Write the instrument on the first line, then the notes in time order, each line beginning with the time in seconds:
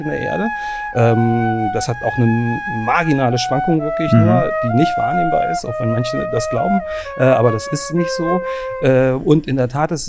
flute
0.00 G#5
0.92 F#5
1.88 G#5
3.28 F#5
3.78 E5
4.24 D#5
4.68 F5
5.63 D#5
6.57 F5
6.79 D#5
7.03 C#5
7.95 C5